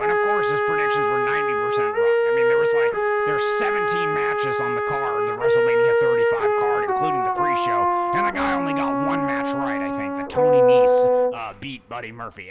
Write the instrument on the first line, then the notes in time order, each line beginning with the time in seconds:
trombone
0.00 G#4
1.94 A#4
2.92 G#4
5.41 A#4
6.40 G#4
6.88 F#4
7.36 F4
8.33 C#4
10.34 B3